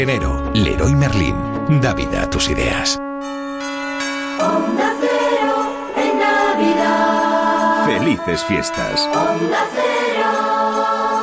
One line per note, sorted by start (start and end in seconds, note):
0.00 5.93 C#4
5.94 8.16 D4
8.16 8.89 E4
8.89 9.26 D4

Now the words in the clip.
enero. Leroy Merlin, da vida a tus ideas. Onda Cero en Navidad. Felices fiestas. Onda Cero.